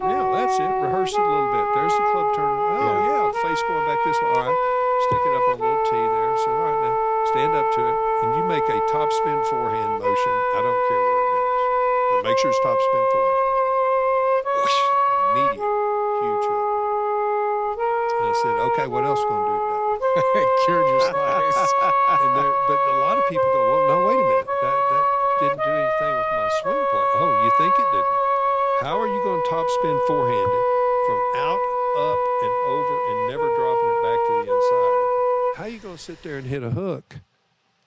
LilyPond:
\new Staff \with { instrumentName = "saxophone" } { \time 4/4 \tempo 4 = 54 fis'4 gis'2 ais'4 | b'4 a'2.~ | a'4 b'2 c''4~ | c''4 cis''4 gis'2 |
ais'4 gis'4 c''4 cis''4~ | cis''4 c''4 cis''4 dis''4 | cis''2 b'2~ | b'2 ais'4 b'4 | }